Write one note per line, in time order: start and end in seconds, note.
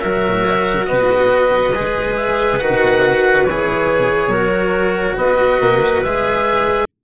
0.00 0.87 F#3
0.00 1.71 F#4
0.00 0.87 A#4
0.00 0.85 E5
0.85 1.73 B3
0.85 4.29 B4
0.85 2.14 D#5
1.73 2.59 G#3
1.73 2.60 G#4
2.15 2.58 E5
2.58 3.46 D#3
2.58 3.45 F#4
2.58 3.44 F#5
3.44 4.27 E3
3.44 5.15 C#5
3.50 4.33 G#4
4.27 5.13 F#3
4.27 6.04 F#4
4.27 5.15 A#4
5.16 5.59 B3
5.16 6.85 B4
5.16 6.03 D#5
5.60 6.02 A#3
6.03 6.85 G#3
6.03 6.85 G#4
6.03 6.85 E5